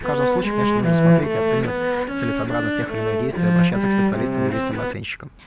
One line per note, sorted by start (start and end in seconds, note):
0.03 0.43 B3
0.43 0.83 G#3
0.83 1.22 E3
1.22 1.64 A3
1.66 2.07 B3
2.07 2.48 C#4
2.49 2.88 D4
2.88 3.30 A3
3.36 3.72 F3
3.72 4.13 G3
4.13 4.52 C3
4.52 4.72 C4
4.75 4.94 B3